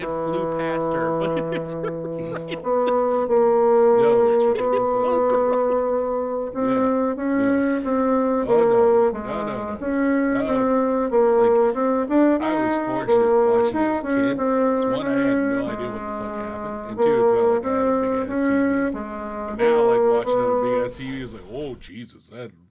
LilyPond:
\new Staff \with { instrumentName = "bassoon" } { \time 4/4 \tempo 4 = 92 e1 | b4 ais2 b4~ | b2 c'4 cis'4 | c'4 ais4 gis4 cis'4 |
c'4 ais4 c'8 d'8 dis'4 | ais4 dis'8 cis'8 c'4 cis'4 | gis2 ais4 c'4 | cis'4 gis4 ais4 b4 | }